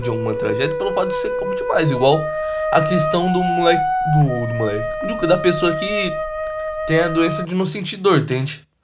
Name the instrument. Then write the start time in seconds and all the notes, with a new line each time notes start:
flute
0.00 B4
2.09 D#5
3.17 F#5
4.25 D#5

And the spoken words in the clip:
de alguma tragédia pelo fato de ser calmo demais. Igual a questão do moleque. Do, do moleque. Da pessoa que tem a doença de não sentir dor, entende?